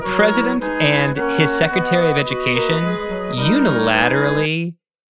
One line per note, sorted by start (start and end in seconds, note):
0.00 0.60 F#3
0.00 0.29 F#4
0.00 0.56 A#4
0.00 0.58 C#5
0.30 0.58 E4
0.58 1.15 G#3
0.58 1.13 D#4
0.58 1.14 G#4
0.58 1.14 B4
1.13 1.69 A#3
1.13 1.69 C#4
1.13 2.24 F#4
1.13 1.69 C#5
1.69 2.52 B3
1.69 2.25 B3
1.69 3.65 D#5
2.24 2.80 F#4
2.24 3.36 B4
2.53 2.81 A#3
2.81 3.08 G#3
2.81 3.37 G#4
3.08 3.35 F#3
3.35 3.91 G3
3.35 4.46 D#4
3.35 3.92 A#4
3.65 3.90 C#5
3.90 4.46 G#3
3.90 4.46 G#4
3.90 4.46 B4